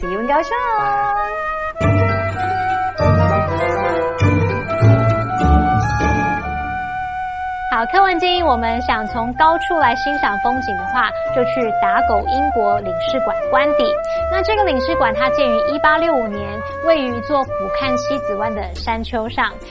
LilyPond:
\new Staff \with { instrumentName = "flute" } { \time 4/4 \tempo 4 = 103 cis''2 dis''4 e''4 | fis''4 dis''4 b'2 | e''4 fis''4 gis''4 fis''4~ | fis''1 |
g''2. e''4 | f''4 g''8 f''8 e''4 d''4 | e''4 c''4 d''4 e''4 | cis''2 d''2 | }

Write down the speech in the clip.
See you in Kaohsiung. 好，课文建议我们想从高处来欣赏风景的话，就去打狗英国领事馆官邸。那这个领事馆它建于一八六五年，位于一座俯瞰西子湾的山丘上。